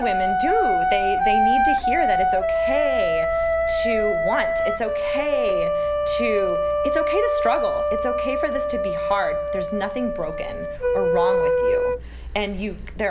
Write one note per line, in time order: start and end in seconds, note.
0.00 1.20 F#5
1.20 1.80 G5
1.81 2.39 F#5
2.39 4.79 E5
4.79 10.79 D5
10.79 11.99 B4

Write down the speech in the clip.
women do. They they need to hear that it's okay to want. It's okay to it's okay to struggle. It's okay for this to be hard. There's nothing broken or wrong with you. And you there